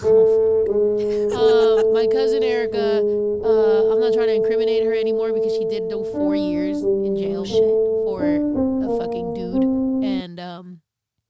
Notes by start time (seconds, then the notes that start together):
0.02 A3
0.67 G#3
1.36 A3
2.71 G#3
3.42 A3
6.13 D4
6.81 G3
7.49 A3
8.19 D4
8.54 C4
8.86 A#3
9.52 C4